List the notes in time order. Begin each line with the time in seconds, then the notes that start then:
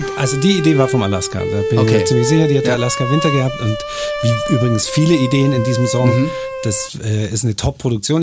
0.00 G4
1.38 A4
2.76 C#5
3.45 D5
4.84 C5